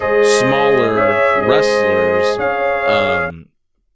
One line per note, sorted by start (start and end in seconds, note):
0.00 0.95 G#3
0.00 3.29 G#4
0.00 0.93 C5
0.00 0.93 D#5
0.95 1.42 C#4
0.95 1.43 C#5
0.95 1.41 E5
1.41 2.37 G#3
1.41 2.36 C5
1.41 2.36 D#5
2.36 3.30 C#4
2.36 3.30 C#5
2.36 3.30 F5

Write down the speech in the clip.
smaller wrestlers. Um,